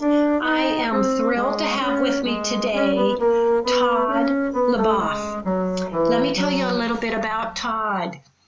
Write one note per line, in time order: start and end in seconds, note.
0.00 0.42 D4
0.42 0.88 D#4
0.91 1.35 C4
1.35 1.79 G#3
1.79 2.25 C#4
2.25 2.70 G#3
2.74 2.95 C#4
2.95 3.17 B3
3.19 3.63 A#3
3.63 4.07 B3
4.07 4.52 C#4
4.52 4.75 B3
4.77 4.98 A3
4.98 5.43 G#3
5.44 5.89 F#3
5.91 6.35 E3
6.35 6.81 F#3